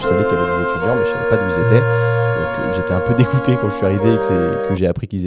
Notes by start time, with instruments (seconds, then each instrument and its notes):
0.00 tuba A3, trombone C4, oboe F4, violin C5
0.78 trombone A#3, tuba A#3, violin C#5
1.59 tuba A#2
2.41 tuba A#3
3.20 trombone C#4
3.96 tuba G3, trombone A#3, oboe D#4